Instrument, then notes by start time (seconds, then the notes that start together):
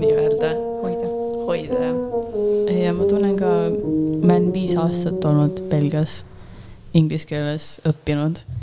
tuba
0.00 A3
0.38 A#3
1.69 B3
2.11 A#3
2.32 G#3
2.97 G3
3.39 G#3
3.83 D#3
4.21 G#3
4.45 F#3
4.67 F3
5.09 F#3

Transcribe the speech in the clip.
nii-öelda. hoida. hoida, jah. ja ma tunnen ka, ma olen viis aastat olnud Belgias inglise keeles õppinud.